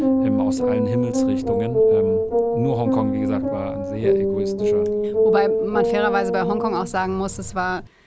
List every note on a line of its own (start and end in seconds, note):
0.00 0.57 C4
0.58 1.13 B3
1.13 1.41 C4
1.45 1.72 A#3
1.72 2.29 A3
2.30 2.84 A#3
2.84 3.42 C4
3.42 3.99 C#4
4.03 4.57 G3
4.57 5.13 G#3
5.13 5.70 A3
5.72 6.87 A#3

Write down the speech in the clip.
ähm, aus allen Himmelsrichtungen. Ähm, nur Hongkong, wie gesagt, war ein sehr egoistischer. Wobei man fairerweise bei Hongkong auch sagen muss, es war